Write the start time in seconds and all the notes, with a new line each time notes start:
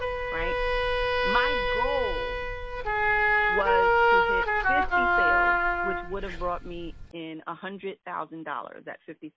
0.00 B4
2.85 G#4
3.64 A#4
4.46 G#4
4.63 F#4
4.90 F4